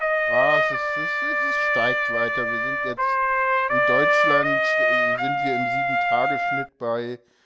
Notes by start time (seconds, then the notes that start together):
0.00 D#5
0.72 D5
2.97 C5
3.69 D5
4.42 D#5
5.18 F5